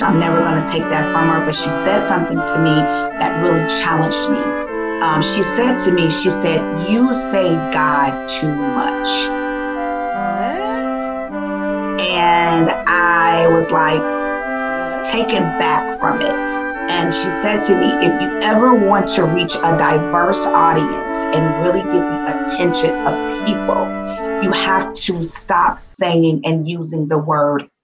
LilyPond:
<<
  \new Staff \with { instrumentName = "flute" } { \time 4/4 \tempo 4 = 77 a'4 d''4 e''4 f''4 | e''4 d''4 c''2 | b'4 e''2 g''4~ | g''8 f''4 e''4 d''4 e''8~ |
e''8 c''4 d''4 e''4 fis''8~ | fis''8 g''2 fis''4 e''8~ | e''4 d''2 e''4 | fis''2 e''2 | }
  \new Staff \with { instrumentName = "oboe" } { \time 4/4 e'4 a'4 g'4 f'4 | a'4. gis'8 a'2 | g'1~ | g'2. a'8 b'8~ |
b'8 a'4. g'4. a'8~ | a'8 g'4 a'2~ a'8~ | a'8 g'8 fis'4 a'2~ | a'4 b'2 a'8 g'8 | }
  \new Staff \with { instrumentName = "clarinet" } { \time 4/4 cis'4 d'4 cis'4 d'4 | cis'4 d'4 e'4 d'4~ | d'4 c'2 d'4~ | d'4 b8 c'4 d'4 b8~ |
b8 e'4 d'4 c'4.~ | c'8 d'4 e'4. d'4 | cis'4 d'4 fis'4 e'4 | d'2. cis'4 | }
  \new Staff \with { instrumentName = "bassoon" } { \time 4/4 g4 fis4 e4 d4 | a4 b4 a8 g8 fis4 | g4 c'2 b4~ | b4 g8 c'4 g4 gis8~ |
gis8 a4 b4 c'4 a8~ | a8 b4 cis'4 d'4 a8~ | a4 d4 d'4 cis'4 | d'8 cis'8 b8 a8 g4 a4 | }
>>